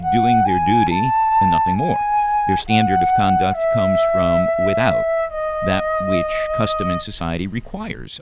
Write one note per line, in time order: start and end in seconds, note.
0.00 0.44 F#5
0.44 0.88 G#5
0.89 1.74 A5
1.74 2.62 G#5
2.66 3.53 F#5
3.53 5.29 E5
5.29 7.06 D#5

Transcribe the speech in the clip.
doing their duty and nothing more. Their standard of conduct comes from without, that which custom and society requires